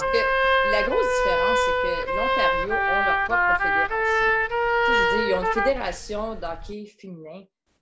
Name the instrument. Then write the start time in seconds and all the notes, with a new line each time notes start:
oboe
0.00 C5
0.89 B4
2.06 C5
2.69 G4
3.30 F4
3.58 G4
3.89 A4
4.49 A#4
5.41 A4
5.55 G4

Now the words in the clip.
Parce que la grosse différence, c'est que l'Ontario ont leur propre fédération. Tu sais, je veux dire, ils ont une fédération d'hockey féminin.